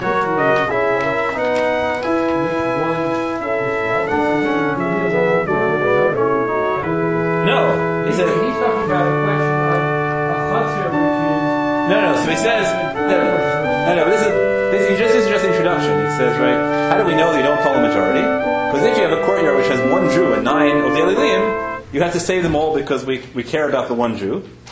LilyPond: <<
  \new Staff \with { instrumentName = "trumpet" } { \time 4/4 \tempo 4 = 88 cis''8 dis''8 e''4 fis''4 gis''4~ | gis''4 e''4 fis''4 e''4 | d''4 cis''4 b'2 | cis''4 d''2. |
a''2 g''4 fis''4 | g''8 fis''8 e''2 fis''4~ | fis''8 g''8 a''4 fis''4 g''8 fis''8 | e''2 d''4 c''4 | }
  \new Staff \with { instrumentName = "horn" } { \time 4/4 ais'4 gis'8 ais'8 b'2~ | b'4 a'2 gis'4 | fis'4 e'8 fis'8 gis'2 | a'1 |
d''2 e''4 d''4~ | d''2 cis''4 a'4 | d''4 e''4 d''4. c''8 | b'4 c''4 a'2 | }
  \new Staff \with { instrumentName = "trombone" } { \time 4/4 fis'4 e'4 dis'4 e'4~ | e'2 d'8 cis'4 b8 | a8 b8 cis'8 dis'8 e'2~ | e'4 fis'2.~ |
fis'2 e'4 a'4 | d'8 a'8 b'4 a'2~ | a'2. d'4 | g'2 f'4 e'4 | }
  \new Staff \with { instrumentName = "tuba" } { \time 4/4 fis4 cis'4 b4 e'4~ | e'4 cis'4 d'4 f4 | fis8 gis8 a4 e2 | a4 d2. |
d'2 cis'4 d'8 cis'8 | b8 a8 g4 a4 d4 | d'4 cis'4 d'8 c'8 b8 a8 | g4 c'4 d'4 a4 | }
>>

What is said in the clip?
this ruling is not which one this was. This is even the real of the Avodah Zarah who we would count as. No, he He- said he's talking about a question of a chatzir, which is no, no. So he says no, no, no. This is this. He just this is just introduction. He says right. How do we know that you don't follow majority? Because if you have a courtyard which has one Jew and nine of the Elilim, you have to save them all because we, we care about the one Jew.